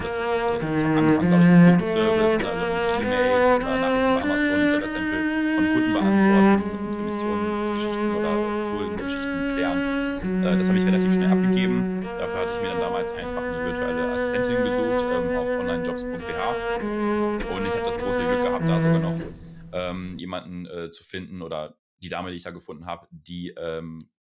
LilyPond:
\new Staff \with { instrumentName = "cello" } { \time 4/4 \tempo 4 = 100 ais4 dis4 f4 a4 | ais4 b4 c'4 d'4 | dis'2 g4 gis4~ | gis2. cis'4~ |
cis'4 fis2. | ais2 b2~ | b2. ais4 | gis4 ais4 b4 e4 | }